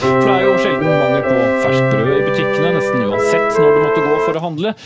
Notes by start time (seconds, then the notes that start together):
0.00 C3 C4 G4 E5
0.40 C4 G4 C5
0.81 B3 D5 G5
1.22 C4 C5 E5
1.66 C3
2.04 G3 B4 D5
3.11 G#3 E4 E5
3.51 A3 A4 C5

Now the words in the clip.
For det er jo sjelden mangel på ferskbrød i butikkene, nesten uansett når du måtte gå for å handle.